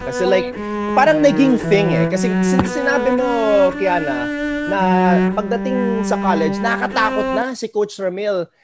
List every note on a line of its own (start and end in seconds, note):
0.00 0.52 B3
0.56 1.06 G#3
1.06 1.59 D#3
1.62 2.11 E3
2.11 2.65 F#3
2.66 3.19 B3
3.19 3.72 C#4
3.72 4.79 D4
4.79 5.31 F#3
5.31 6.91 G3
6.92 7.42 C4